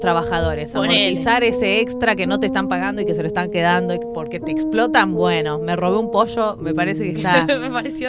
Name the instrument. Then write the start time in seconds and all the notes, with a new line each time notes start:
tuba
0.00 A#3
0.73 C4
1.47 B3
2.23 C4
2.95 G#3
3.67 A#3
4.42 D#4
5.12 A3
5.84 A#3
6.61 D#3
7.30 D#4